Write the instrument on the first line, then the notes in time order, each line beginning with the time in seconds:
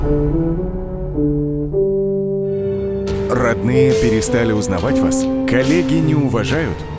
tuba
0.02 D3
0.30 E3
0.56 F#3
1.14 D3
1.72 G3
3.71 A3
4.26 B3
4.88 C4
6.01 C3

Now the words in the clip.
Родные перестали узнавать вас? Коллеги не уважают?